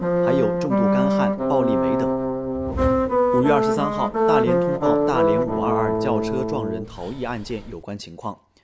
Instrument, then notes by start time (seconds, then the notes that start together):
bassoon
0.00 F3
0.68 G3
1.36 C3
2.76 C4
3.08 B3
3.42 A3
3.76 G#3
4.12 A3
4.44 F3
4.79 D3
5.11 E3
5.46 A2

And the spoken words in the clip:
还有重度干旱、暴力霾等。五月二十三号，大连通报大连五二二轿车撞人逃逸案件有关情况。